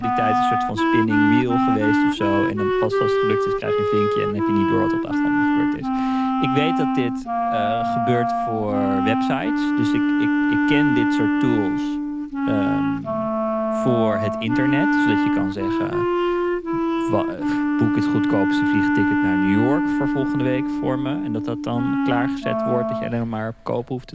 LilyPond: \new Staff \with { instrumentName = "clarinet" } { \time 4/4 \tempo 4 = 83 b4 e'8 d'8 c'8 d'8 e'8 fis'8 | g'4 gis'4 e'4 d'4 | c'2 ais2 | c'4 d'2.~ |
d'4 cis'4 a2 | d'4. e'8 f'4 e'4 | d'1~ | d'2 cis'4 a4 | }